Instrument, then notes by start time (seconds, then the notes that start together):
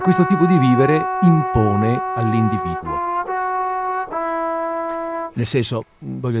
trombone
0.00 F#4
2.85 F4
3.27 F#4
4.11 E4